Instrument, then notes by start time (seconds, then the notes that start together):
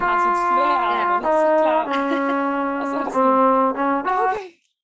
trombone
0.00 F4
1.23 D#4
1.84 C#4
3.13 C4
3.74 C#4
4.04 F#4